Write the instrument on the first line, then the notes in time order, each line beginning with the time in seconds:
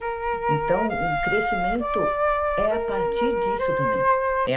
flute
0.00 A#4
0.89 F5
1.79 D5
2.69 A#4
3.58 C5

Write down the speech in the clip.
Então, o crescimento é a partir disso também, é